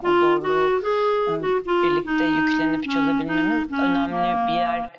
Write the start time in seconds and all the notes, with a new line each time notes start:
0.02 F4
0.41 F#4
0.81 G#4
1.40 F#4
1.65 F4
2.04 D#4
2.84 C#4
3.25 D#4
3.69 C#4
4.09 A#3